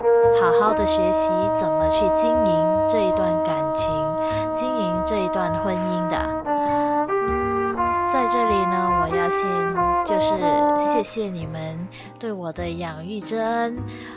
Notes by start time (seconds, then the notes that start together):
0.00 A#3
0.68 D#4
6.44 D4
7.08 G4
7.76 F4
9.10 G4
9.75 F4
10.06 D#4
10.39 D4